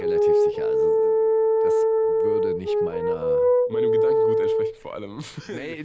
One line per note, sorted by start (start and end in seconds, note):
0.00 0.53 G#4
0.53 2.63 A4
2.63 2.89 G#4
2.92 3.18 A#4
3.19 3.70 B4
3.70 4.75 A4